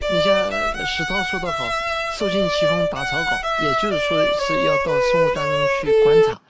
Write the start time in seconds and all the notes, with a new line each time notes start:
0.01 D5
0.50 E5
0.74 F#5
1.45 E5
2.19 D5
2.95 F#5
3.43 E5
3.90 D5
4.39 C#5
4.86 B4
5.35 C#5
5.85 A4